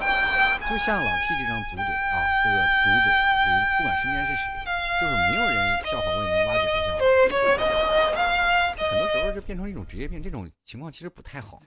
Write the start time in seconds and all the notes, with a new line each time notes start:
0.00 G5
0.60 G#5
1.76 G5
4.65 F5
5.84 D#5
6.99 C5
7.30 C#5
7.58 D#5
8.15 F5
8.77 D#5